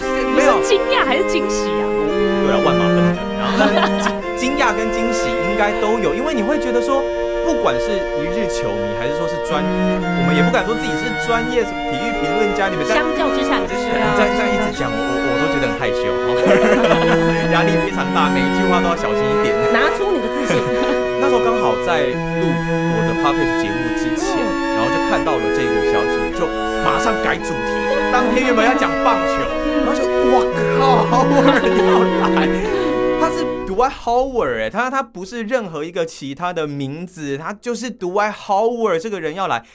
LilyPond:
<<
  \new Staff \with { instrumentName = "violin" } { \time 4/4 \tempo 4 = 57 c''2 d''4 dis''4 | f''2 d''2~ | d''4 dis''8 f''8 fis''4 f''4 | dis''4 f''4 fis''4 dis''4 |
gis''4 fis''4 e''4 dis''4~ | dis''4 gis''2 a''4 | gis''4 fis''4 gis''4 e''4 | dis''4 cis''2 b'4 | }
  \new Staff \with { instrumentName = "violin" } { \time 4/4 g'4 gis'2 ais'4 | c''2 ais'2~ | ais'2.~ ais'8 gis'8 | fis'4 b'4 cis''4 b'4~ |
b'4 ais'4 b'2~ | b'2. cis''4 | gis'4 cis''4 b'4 cis''4~ | cis''8 b'4. ais'4 fis'4 | }
  \new Staff \with { instrumentName = "viola" } { \time 4/4 dis'2 f'4 ais4 | f'1~ | f'4 dis'2 d'4 | dis'8 cis'8 b4 cis'4 fis'4 |
e'8 dis'8 cis'4 gis'4 fis'4~ | fis'4 e'2.~ | e'2~ e'8 dis'8 cis'4 | dis'8 fis'8 gis'8 cis'8 fis'8 e'8 dis'4 | }
  \new Staff \with { instrumentName = "cello" } { \time 4/4 c'8 ais8 gis4 g8 f8 g4 | a2 ais2~ | ais4 fis8 f8 dis4 ais4 | b8 ais8 gis4 ais4 b4 |
e4 fis4 gis8 ais8 b4 | b,4 e4 e'8 dis'8 cis'4 | b4 a4 gis4 ais4 | b4 e4 fis4 b,4 | }
>>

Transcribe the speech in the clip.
你没有是惊讶还是惊喜啊？我对了，万马奔腾，然后呃 惊惊讶跟惊喜应该都有，因为你会觉得说，不管是一日球迷，还是说是专，我们也不敢说自己是专业什么体育评论家，你们在相较之下，你这是对啊这样这样一直讲，我我我都觉得很害羞哈，压力非常大，每一句话都要小心一点。拿出你的自信。那时候刚好在录我的 podcast 节目之前，嗯然后就看到了这个消息，就马上改主题。当天原本要讲棒球， 嗯然后就我靠，Howard 要 来，他是 Dwight Howard 哎、他他不是任何一个其他的名字，他就是 Dwight Howard 这个人要来。